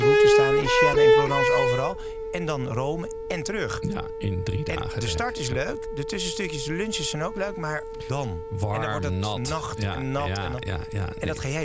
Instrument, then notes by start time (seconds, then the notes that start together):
violin
0.00 G#4
0.64 B4
0.94 A4
1.29 B4
1.93 A4